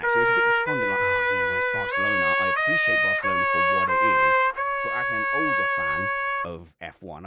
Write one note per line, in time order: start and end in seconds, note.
0.02 0.66 A#4
0.66 1.91 B4
1.91 2.55 C#5
2.55 3.20 D#5
3.22 3.87 C#5
3.87 4.52 C5
4.56 6.45 C#5